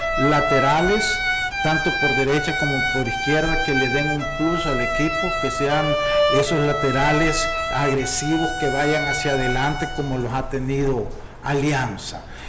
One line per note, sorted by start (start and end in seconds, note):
0.00 0.76 E5
0.76 1.51 F#5
1.51 2.26 G5
2.28 3.04 F#5
3.04 4.18 G5
4.20 5.69 E5
5.69 6.45 D5
6.45 7.97 E5
7.98 10.26 F#5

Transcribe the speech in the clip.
laterales tanto por derecha como por izquierda, que le den un plus al equipo, que sean esos laterales agresivos que vayan hacia adelante como los ha tenido Alianza.